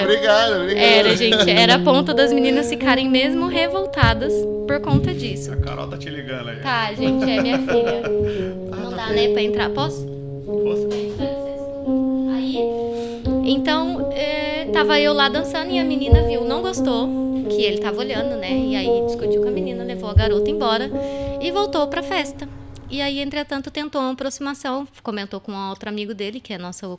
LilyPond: \new Staff \with { instrumentName = "tuba" } { \time 4/4 \tempo 4 = 86 cis'4 gis8 fis8 f4 ais4 | c'4 cis'4 gis4 cis4~ | cis2 c'4 ais8 gis8 | fis4 gis4 cis4 gis4 |
cis'4 c'4 ais4 c'4 | cis'4 gis4 cis'8 c'8 ais4 | c'4 gis4 cis'8 c'8 ais8 gis8 | fis4 gis4 cis'2 | }